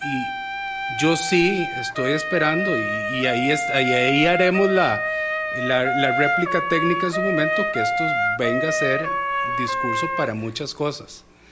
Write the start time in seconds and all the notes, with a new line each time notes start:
0.00 G5
1.94 D#5
3.22 F5
4.53 D#5
5.84 F5
6.45 C#5
7.11 D#5
7.74 F5
8.42 D#5
9.03 C#5
9.67 C5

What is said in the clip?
Y yo sí estoy esperando y, ahí, ahí haremos la, la, réplica técnica en su momento, que esto venga a ser discurso para muchas cosas.